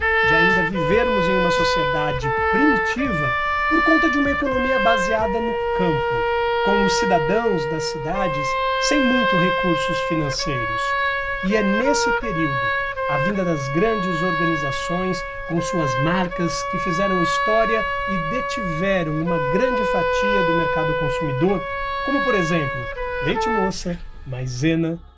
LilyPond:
\new Staff \with { instrumentName = "oboe" } { \time 4/4 \tempo 4 = 81 a'4 b'2 a'4 | d''2 c''4 ais'4~ | ais'2. c''4~ | c''2 cis''4. c''8 |
ais'8 cis''4 c''8 cis''2~ | cis''4 c''4 cis''2~ | cis''2 b'2~ | b'4 cis''2 b'8 a'8 | }